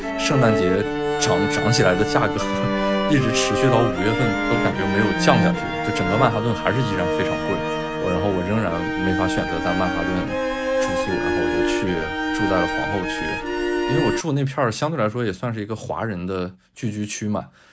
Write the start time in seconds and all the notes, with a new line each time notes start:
0.00 A3 C#4 A4 E5
0.79 D3 D4 F#5
2.37 G3 B4 D5
3.14 C4 G4 D#5
3.94 A#3 D4 A#4 F5
4.33 G#3
4.74 G3 D#4 G5
5.14 F3
5.53 D#3 A#3 F5
5.93 D3
6.30 D#3 D#5
8.69 D#4 G5
9.50 C#4
10.27 C4 C5 G#5
11.07 D4 F4 A#4
11.84 D#4 G5
13.02 G#5
13.41 D4 F4 A#5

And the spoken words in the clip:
圣诞节。涨涨起来的价格一直持续到五月份，都感觉没有降下去，就整个曼哈顿还是依然非常贵。我然后我仍然没法选择在曼哈顿住宿，然后我就去住在了皇后区，因为我住那片儿相对来说也算是一个华人的聚居区嘛。